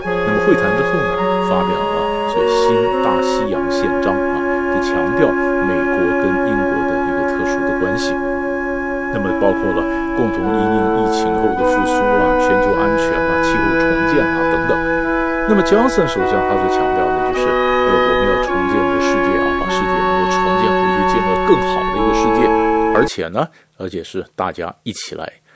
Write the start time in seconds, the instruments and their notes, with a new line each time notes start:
0.00 bassoon F3, clarinet G#4, oboe C#5, flute G#5
1.16 bassoon F#3, flute A#5
1.76 bassoon G#3
2.32 bassoon A#3, clarinet F#4
2.90 bassoon C4
3.48 bassoon C#4, clarinet F4, flute G#5
9.24 clarinet E4
10.41 bassoon A3, flute F#5
11.53 bassoon B3, clarinet D#4, oboe B4
12.70 bassoon E3, clarinet E4, flute G#5
15.01 bassoon E4
16.16 bassoon D#4, clarinet F#4, flute F#5
17.32 bassoon B3, oboe D#5, flute G#5
18.46 bassoon C#4, clarinet F4, oboe C#5
19.63 bassoon F#3, clarinet F#4, flute A5
21.93 bassoon A3, clarinet E4, flute G#5